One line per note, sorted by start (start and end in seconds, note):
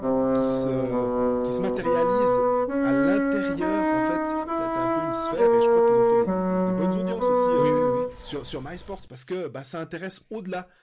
0.00 0.88 C3
0.88 1.78 B2
1.82 2.67 B3
2.67 3.56 C#4
3.59 4.47 D#4
4.47 5.36 E4
5.36 6.25 A#3
6.25 7.15 F#3
7.18 8.07 B3